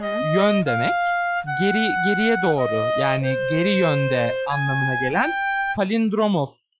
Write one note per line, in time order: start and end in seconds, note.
0.00 0.64 D#5
0.64 1.44 F5
1.45 2.56 F#5
2.56 3.20 D#5
3.21 4.48 C5
4.48 5.12 G#5
5.12 5.76 G5